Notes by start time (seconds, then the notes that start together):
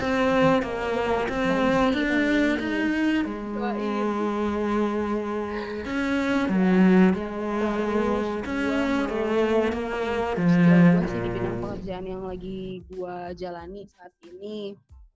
0.00 C4
0.62 A#3
1.28 C4
1.93 D4
2.59 D#4
3.25 G#3
5.85 C#4
6.48 F#3
7.13 G#3
8.45 C#4
9.09 A3
9.72 A#3
10.36 F3
11.05 A#2